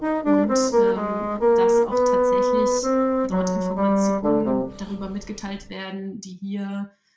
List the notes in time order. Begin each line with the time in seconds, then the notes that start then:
0.00 D#4
0.23 D4
0.48 C4
0.71 A#3
0.94 G#3
1.39 A#3
1.89 B3
2.81 C4
3.31 F#3
3.75 G3
4.21 D3
4.43 C3